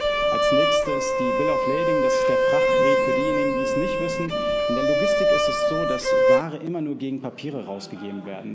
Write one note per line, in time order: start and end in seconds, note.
0.00 0.85 D5
0.85 4.28 C5
4.29 6.01 D5
6.04 6.41 C5